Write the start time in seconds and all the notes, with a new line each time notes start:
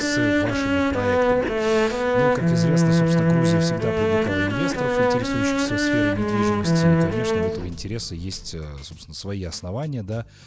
0.00 D4
0.49 C#4
0.94 B3
1.48 A3
1.90 B3
2.40 E3
3.79 A3
4.27 D4
4.50 C#4
4.74 B3
5.21 C#4
5.68 D4
6.16 G#3
6.63 E3
7.10 A3